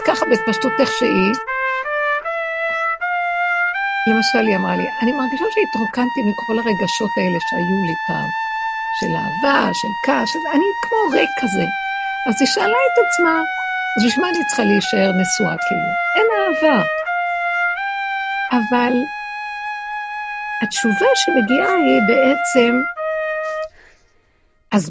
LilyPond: \new Staff \with { instrumentName = "trumpet" } { \time 4/4 \tempo 4 = 81 a'2 c''8 d''8 e''4 | f''4 g''4 a''2 | ais''2 a''2~ | a''4 ais''2 g''4~ |
g''4 f''4 fis''4 gis''4 | fis''4 f''4 dis''4 f''4 | g''4 gis''2. | g''4 f''2 dis''4 | }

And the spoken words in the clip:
ככה בפשטות איך שהיא, למשל, היא אמרה לי, אני מרגישה שהתרוקנתי מכל הרגשות האלה שהיו לי פעם, של אהבה, של כעס, אני כמו ריק כזה. אז היא שאלה את עצמה, אז בשביל מה אני צריכה להישאר נשואה, כאילו? אין אהבה. אבל התשובה שמגיעה היא בעצם, אז